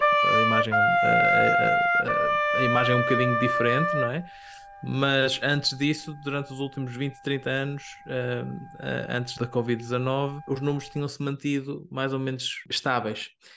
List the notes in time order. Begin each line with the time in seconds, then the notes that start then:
0.00 D5
0.71 F5
2.07 D5
4.13 G5